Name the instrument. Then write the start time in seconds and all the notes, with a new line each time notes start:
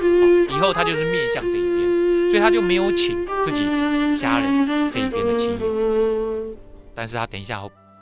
viola
0.00 F4
0.51 G4
0.73 G#4
0.92 A#4
1.41 F4
3.27 G4
3.49 D4
4.20 C#4
4.67 D4
4.93 C4
5.11 A#3
5.59 A3